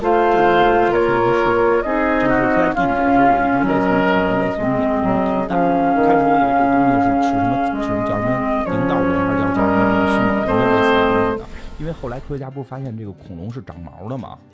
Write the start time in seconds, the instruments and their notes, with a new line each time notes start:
0.00 bassoon A3, clarinet F4, oboe C5, flute F5
0.91 bassoon A#3, oboe A#4, flute C#5
1.81 bassoon C4, clarinet D#4, oboe G#4, flute D#5
2.28 oboe F#4
2.73 bassoon C#4, clarinet C#4, oboe F4, flute F5
3.62 bassoon F#3, oboe A#4, flute D#5
4.57 bassoon G#3, clarinet C4, oboe G#4
5.03 bassoon F#3
5.47 bassoon F3, clarinet C#4, flute F5
5.94 bassoon D#3
6.38 bassoon C#3
7.71 bassoon G#3, flute D#5
8.19 clarinet C4
8.65 bassoon F3, clarinet C#4, flute C#5
9.54 bassoon G3, oboe A#4, flute D#5
10.45 bassoon A3, clarinet C4, oboe C5